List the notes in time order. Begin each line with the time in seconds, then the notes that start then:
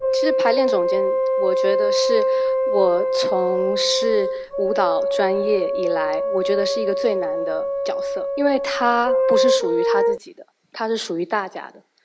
0.00 C5
4.50 C#5
9.04 C5
9.60 A#4